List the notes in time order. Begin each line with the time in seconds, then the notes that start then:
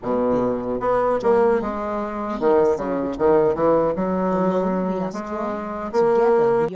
0.02 B2
0.79 B3
1.22 A#3
1.61 G#3
2.39 D#3
2.76 C#3
3.18 D#3
3.54 E3
3.95 F#3
5.12 G#3
5.92 A#3